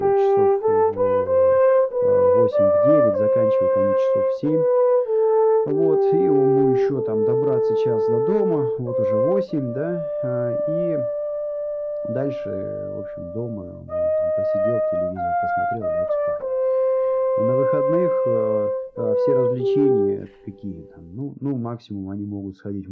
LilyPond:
\new Staff \with { instrumentName = "horn" } { \time 4/4 \tempo 4 = 95 g'4 a'8 b'8 c''4 b'4 | d''4 c''2 b'4 | a'4 g'2 a'4~ | a'2 c''4 d''4~ |
d''1~ | d''2 dis''2 | f''4 dis''8 d''8 c''2~ | c''2 b'4 g'4 | }